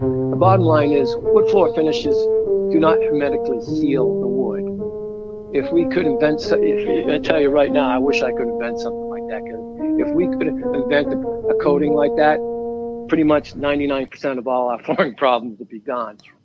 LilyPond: \new Staff \with { instrumentName = "tuba" } { \time 4/4 \tempo 4 = 147 c4 ais,4 ais4 a4 | ais4 a4 g4 a4 | ais4 dis8. g2 gis16~ | gis4.~ gis16 cis'8 c'8 ais4 gis16~ |
gis8. ais8 c'8 cis'4 c'4 ais16~ | ais1 | dis'8 d'8 c'4 b4 c'8 ais8 | a8 f8 ais2. | }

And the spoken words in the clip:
The bottom line is wood floor finishes do not hermetically seal the wood. If we could invent, if I tell you right now, I wish I could invent something like that. Because if we could invent a, a coating like that, pretty much 99% of all our flooring problems would be gone.